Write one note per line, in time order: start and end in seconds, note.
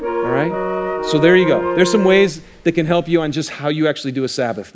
0.00 0.46 A#3
0.00 0.48 F4
0.00 2.31 A#4
0.00 0.47 C#5
0.48 0.94 F#3
0.48 1.40 F#4
0.48 1.37 D#5
0.96 1.40 D#3
1.37 2.33 F3
1.37 2.33 F4
1.37 2.29 C5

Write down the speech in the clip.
All right? So there you go. There's some ways that can help you on just how you actually do a Sabbath.